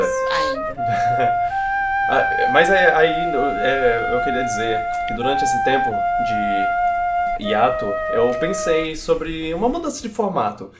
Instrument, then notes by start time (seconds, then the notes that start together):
flute
0.00 C5
0.54 D#5
0.76 F5
1.49 G5
2.96 F5
5.19 G5
5.90 F5
7.41 D#5